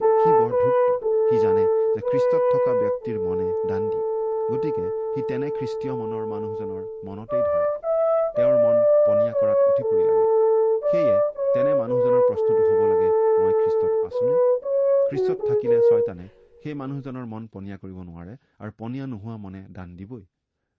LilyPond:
\new Staff \with { instrumentName = "horn" } { \time 4/4 \tempo 4 = 119 a'4 b'4 a'2 | b'2 a'2~ | a'1~ | a'2~ a'8 d''4 e''8~ |
e''8 d''2 cis''4 a'8~ | a'4. d''4 cis''4 b'8~ | b'8 a'2.~ a'8 | b'4 cis''4 fis'8 gis'8 ais'4 | }